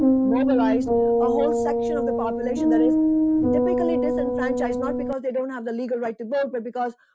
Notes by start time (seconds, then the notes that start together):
0.00 C4
0.86 A#3
2.56 D#4
3.42 B3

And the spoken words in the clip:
mobilized a whole section of the population that is typically disenfranchised, not because they don't have the legal right to vote, but because